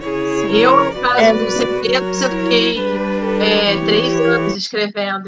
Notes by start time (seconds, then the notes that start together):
0.00 C#3 E4 G#4 C#5
0.48 A#4
0.91 B2 F#4 B4 D5
1.83 F#3 A#4 C#5
2.30 E4
2.74 G3 D4 B4
3.20 A4
3.64 E3 E4 G4 C#5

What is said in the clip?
Sim. Eu, no caso é... do Segredos, eu fiquei é, três anos escrevendo.